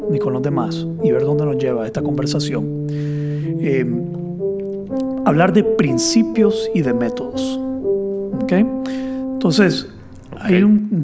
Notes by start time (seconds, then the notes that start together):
0.00 G#3
0.49 E3
0.98 A3
1.96 D3
3.42 E3
3.90 F3
4.39 G3
4.89 C4
5.33 B3
5.61 A3
5.87 E4
6.34 A3
6.83 B3
7.32 C4
7.82 G3
8.32 C4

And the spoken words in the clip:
y con los demás, y ver dónde nos lleva esta conversación. Eh, hablar de principios y de métodos. ¿Ok? Entonces, Ok. hay un